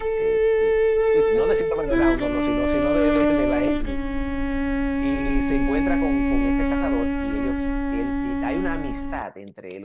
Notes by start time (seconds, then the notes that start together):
0.00 A4
1.90 E4
2.19 D4
3.85 C#4